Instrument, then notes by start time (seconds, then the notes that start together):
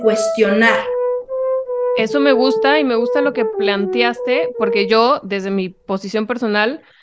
horn
0.00 E5
0.42 D5
0.63 C5
0.83 B4
1.28 C5
1.65 B4
2.06 A4
2.93 B4
3.34 A4
3.53 G4
3.73 F#4
4.16 B4
4.54 A#4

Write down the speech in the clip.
cuestionar. Eso me gusta y me gusta lo que planteaste, porque yo, desde mi posición personal,